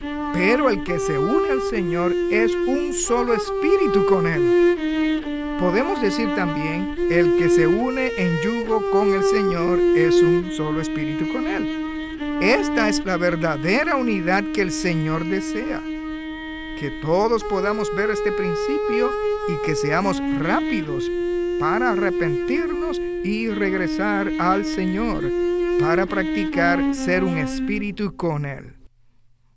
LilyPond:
\new Staff \with { instrumentName = "viola" } { \time 4/4 \tempo 4 = 69 d'4 g'4 f'4. g'16 gis'16 | g'4 f'8 dis'8 d'2 | f'4 ais'4 g'4 f'4 | dis'2 d'4 dis'4~ |
dis'1 | gis'2. cis'8 dis'8 | f'2. dis'4~ | dis'4 f'4 dis'8 cis'8 c'4 | }